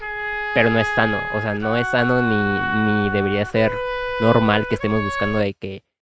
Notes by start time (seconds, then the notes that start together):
0.00 G#4
1.60 F#4
3.54 B4
4.79 C#5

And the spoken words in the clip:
pero no es sano, o sea, no es sano ni, ni debería ser normal que estemos buscando de que,